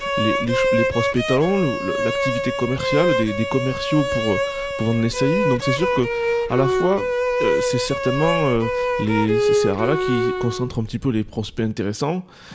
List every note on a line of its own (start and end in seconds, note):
0.00 0.47 C#5
0.47 0.92 C5
0.92 1.15 C#5
1.16 1.39 D#5
1.41 2.78 C#5
2.78 3.25 C5
3.25 5.11 C#5
5.12 5.59 B4
5.59 5.78 C#5
5.78 6.01 B4
6.02 6.49 A#4
6.51 6.96 F#4
6.96 7.88 B4
7.88 8.58 C#5
8.60 9.06 B4
9.07 9.27 A#4
9.27 9.74 G#4
9.78 10.71 F#4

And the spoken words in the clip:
les, les, les prospects talents, le- le- l'activité commerciale, des, des commerciaux pour, pour vendre les saillies. Donc, c'est sûr que, à la fois, euh, c'est certainement euh, les, ces qui concentrent un petit peu les prospects intéressants.